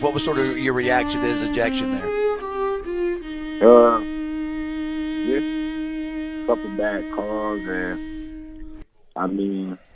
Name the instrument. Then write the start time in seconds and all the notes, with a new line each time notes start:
viola
0.00 D#4
0.81 D4
1.60 C4
1.99 G#4
2.40 G4
2.85 F4
3.21 D#4